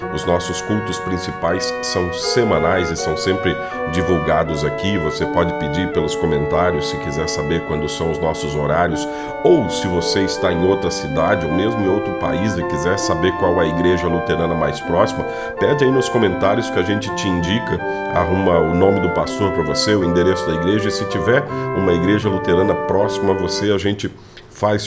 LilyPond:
<<
  \new Staff \with { instrumentName = "trumpet" } { \time 4/4 \tempo 4 = 81 cis''2 dis''4 f''4 | fis''4 d''4 e''4 fis''4 | e''1 | fis''2 g''2~ |
g''4 a''2 g''4~ | g''4 a''8 g''4. a''4 | g''4 f''4 e''4 d''4~ | d''4 c''4 d''4 b'4 | }
  \new Staff \with { instrumentName = "horn" } { \time 4/4 ais'2 b'2 | cis''4 b'4 a'2~ | a'1~ | a'4 b'2 c''4~ |
c''2 d''2 | c''1~ | c''8 b'8 a'4 g'8 c''4. | b'4 g'4 a'4 g'4 | }
  \new Staff \with { instrumentName = "trombone" } { \time 4/4 fis'2. gis'4 | fis'2 e'4 d'4 | cis'1 | d'2. e'8 f'8 |
g'8 e'8 f'2. | e'4 f'4 e'4 f'8 e'8 | d'4 c'8 d'8 e'4 a'4 | g'8 f'8 e'4 d'2 | }
  \new Staff \with { instrumentName = "tuba" } { \time 4/4 fis2 b4 ais8 gis8 | ais4 b4 cis'4 d'4 | a1 | d'8 cis'8 b8 a8 g4 c'8 d'8 |
e'8 c'8 f'8 e'8 d'8 c'8 ais4 | c'8 ais8 a8 ais8 c'4 f4 | g4 a8 b8 c'4 fis4 | g4 c4 fis4 g4 | }
>>